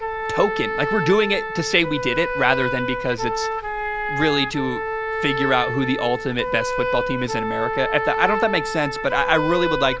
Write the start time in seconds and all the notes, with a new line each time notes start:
0.00 A4
1.82 B4
3.17 A4
3.62 G#4
4.53 A4
6.37 B4
7.28 A4
9.08 B4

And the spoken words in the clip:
token. Like we're doing it to say we did it rather than because it's really to figure out who the ultimate best football team is in America. If that, I don't know if that makes sense, but I, I really would like